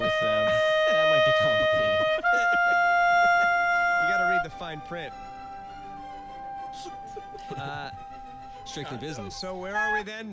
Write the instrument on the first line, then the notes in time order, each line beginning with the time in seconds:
clarinet
0.00 D#5
2.22 F5
4.43 G5
9.72 G#5